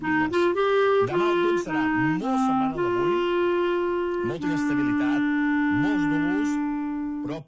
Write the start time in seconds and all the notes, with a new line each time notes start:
0.01 D#4
0.30 F4
0.54 G4
1.09 F4
1.65 D#4
2.19 C4
2.74 F4
4.38 D4